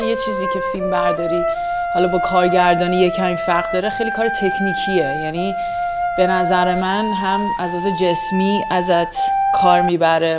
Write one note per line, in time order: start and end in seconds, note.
0.00 0.76 C5
0.78 1.16 D5
1.16 1.54 E5
1.54 3.05 F5
3.05 3.81 E5
3.81 5.33 G5
5.34 6.82 F5
6.82 7.58 A#5
7.60 9.12 A5
9.14 9.89 G5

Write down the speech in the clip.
یه چیزی که فیلم برداری حالا با کارگردانی یه کمی فرق داره خیلی کار تکنیکیه. یعنی به نظر من هم از از جسمی ازت کار می‌بره.